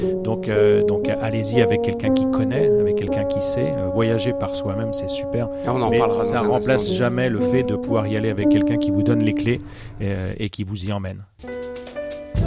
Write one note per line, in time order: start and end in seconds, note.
0.00 0.51 F#3
0.53 1.02 G#3
1.02 1.52 C#4
1.52 2.03 A#3
2.03 2.53 C4
2.53 3.04 G#3
3.06 5.86 C#4
5.87 6.38 A#3
6.38 6.87 G#3
6.87 7.37 F#3
7.37 7.87 B3
7.87 8.37 C#4
8.42 9.43 D4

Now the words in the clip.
Donc, donc allez-y avec quelqu'un qui connaît, avec quelqu'un qui sait. voyager par soi-même, c'est super. Ah, on en Mais parlera ça remplace jamais le fait de pouvoir y aller avec quelqu'un qui vous donne les clés euh, et qui vous y emmène.